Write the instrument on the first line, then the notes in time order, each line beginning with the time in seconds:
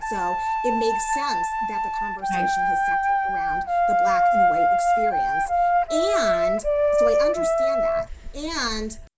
flute
0.00 A5
2.21 G5
3.66 F5
5.11 G5
5.48 F5
5.87 E5
6.63 D5
7.33 E5